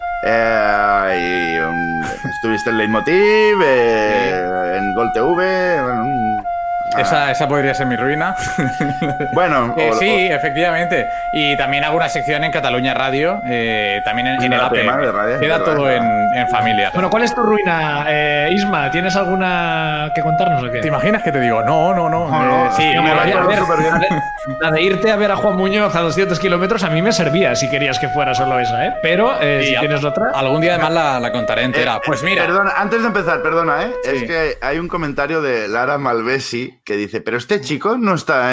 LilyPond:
\new Staff \with { instrumentName = "flute" } { \time 4/4 \tempo 4 = 56 f''4 g''4 gis''4 ais''8 gis''8 | fis''4 gis''8 fis''8 f''4 fis''4~ | fis''4 f''2.~ | f''8. fis''4 dis''4 f''8 fis''8 gis''16~ |
gis''8. fis''2 f''8 dis''8 f''16~ | f''8. g''4 gis''4 dis''4~ dis''16~ | dis''4 e''4 fis''4 dis''4 | e''4 dis''8 cis''4. b'4 | }